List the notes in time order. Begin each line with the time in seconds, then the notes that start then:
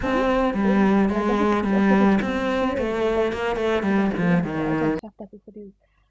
0.02 C4
0.54 G3
1.09 G#3
1.64 G3
2.21 C4
2.77 A3
3.32 A#3
3.56 A3
3.82 G3
4.17 F3
4.43 D#3